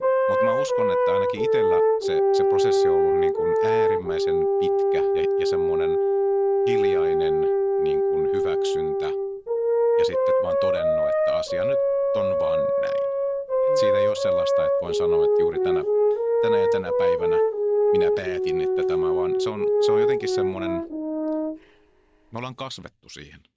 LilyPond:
\new Staff \with { instrumentName = "horn" } { \time 4/4 \tempo 4 = 89 c''4 b'4 a'4 g'4~ | g'4 a'4 g'2~ | g'1~ | g'2 ais'4 c''8 cis''8 |
dis''4 cis''2. | c''4 cis''4 gis'4 fis'8 gis'8 | ais'4 b'8 a'8 gis'4 fis'4~ | fis'4 gis'4 fis'8 e'8 dis'4 | }